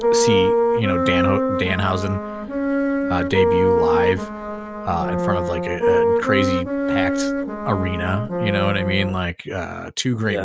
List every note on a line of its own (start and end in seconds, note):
0.00 0.81 A#3
0.81 1.64 C4
1.64 2.47 G#3
2.47 3.30 C#4
3.33 4.15 A#3
4.15 4.98 G#3
4.98 5.79 F3
5.79 6.21 A#3
6.23 6.63 C4
6.63 7.46 C#4
7.46 8.28 G#3
8.28 9.11 F3